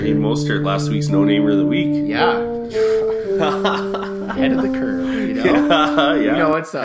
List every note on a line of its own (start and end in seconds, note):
0.00 1.08 D3
1.08 2.17 D4
2.17 2.71 A#3
2.72 3.24 A3
3.24 4.33 G3
4.35 5.44 C4
5.46 6.53 D4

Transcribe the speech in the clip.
Raheem Mostert, last week's no namer of the week. Yeah, ahead of the curve. You know. yeah, You know what's up.